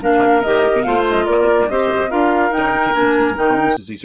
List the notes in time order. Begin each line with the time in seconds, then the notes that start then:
0.00 A#3 D4 A#4 F5
0.42 D#3 G4 D#5
0.82 A3 F4 C5 F5
1.09 D#5
1.24 A#3 A#4 D5
1.68 C4 G4 C5 D#5
2.09 D4 F4 A#4 F5
2.50 D#4 G5
2.93 A#3 D4 G#5
3.34 D#3 D#4 G5